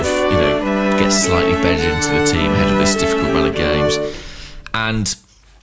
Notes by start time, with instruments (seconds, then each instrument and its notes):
0.00 cello B3, violin F#4 D5
0.06 viola D4
0.34 cello A3
0.59 cello G3, violin B4
0.66 violin E5
1.20 cello A3, viola C#4, violin A4
1.77 cello D3, viola D4, violin F#5
2.35 cello G3, violin B4 E5
2.93 cello A3, viola C#4, violin A4
3.26 violin G4
3.52 cello D3, viola A3, violin F#4 D5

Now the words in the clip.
of, you know, get slightly bedded into the team ahead of this difficult run of games. And